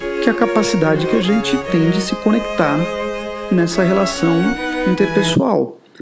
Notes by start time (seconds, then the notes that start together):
0.00 C#4 F4 G#4 C#5
0.40 A#3 A#4
0.82 F3 F#4
0.94 C5
1.02 D#3 D#5
1.14 C#5
1.23 C#3 G#4 C#5 F5
1.43 F#5
1.64 F#3 A#4 D#5
2.06 G#3 G#4 C5
3.71 C#4 C#5 E5
4.15 A#3 C#4 F#5
4.54 B3 D#4 B4
4.97 E3 E4 G#5
5.15 D#4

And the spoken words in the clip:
que é a capacidade que a gente tem de se conectar nessa relação interpessoal.